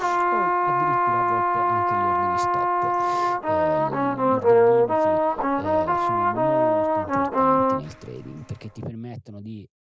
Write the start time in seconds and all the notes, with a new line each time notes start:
0.00 F4
3.42 D#4
3.92 C#4
4.16 C4
4.41 A#3
4.88 D#4
5.41 C#4
5.63 D#4
5.86 F4
6.35 D#4
7.07 C#4
7.33 C4